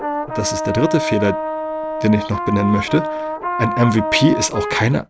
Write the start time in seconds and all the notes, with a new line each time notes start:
0.00 D4
0.28 D#4
2.31 F4
2.86 D#4
3.42 F4
3.96 D#4
4.54 G#4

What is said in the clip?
das ist der dritte Fehler, den ich noch benennen möchte, ein MVP ist auch keine